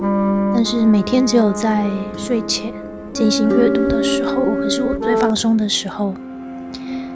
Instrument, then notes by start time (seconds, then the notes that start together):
bassoon
0.00 G3
0.62 G#3
3.12 C#4
4.99 A3